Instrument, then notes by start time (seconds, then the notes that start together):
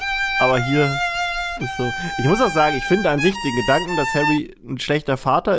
violin
0.00 G5
0.53 F5
1.60 G5
3.17 G#5
3.33 A#5
3.87 A5